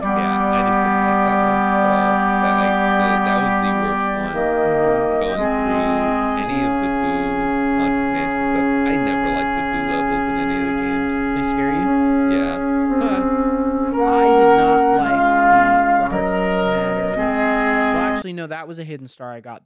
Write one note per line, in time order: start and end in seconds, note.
0.00 4.30 G3
0.00 4.31 B3
0.00 5.38 G4
0.00 4.29 D5
4.31 5.36 D#3
4.31 5.38 A#3
4.31 6.44 D#5
5.36 6.43 G#3
5.36 6.46 C4
5.36 13.92 G#4
6.44 11.81 C#3
6.44 17.15 C#4
6.44 13.94 F5
11.83 12.88 C#4
12.88 13.94 C4
13.92 14.99 A#3
13.92 14.99 A#4
13.92 15.03 F#5
14.99 16.06 G#3
14.99 16.09 F4
14.99 16.10 F5
16.10 17.17 F#3
16.10 17.17 A#4
16.10 18.22 D#5
17.15 18.22 G#3
17.15 18.22 C4
17.15 18.22 G#4